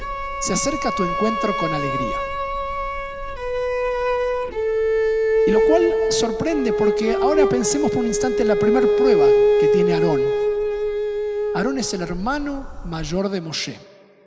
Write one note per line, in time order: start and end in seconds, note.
0.00 3.36 C#5
3.36 4.49 B4
4.51 6.48 A4
6.48 7.04 G#4
7.04 7.61 G4
7.61 12.13 G#4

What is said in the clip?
Se acerca a tu encuentro con alegría. Y lo cual sorprende porque ahora pensemos por un instante en la primera prueba que tiene Aarón. Aarón es el hermano mayor de Moshe.